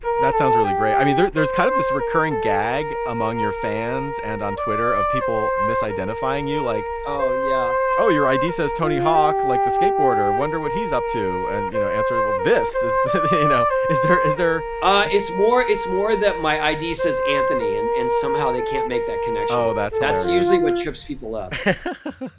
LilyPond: \new Staff \with { instrumentName = "flute" } { \time 4/4 \tempo 4 = 92 ais'8 a'8 g'4 c''4 ais'8 a'8 | ais'2. d''4 | c''4 ais'2 c''4~ | c''4 ais'8 f'8 g'2 |
ais'2 c''4 ais'8 c''8 | d''4 c''4 ais'2~ | ais'2 c''4 ais'4~ | ais'8 a'8 ais'4. a'8 f'4 | }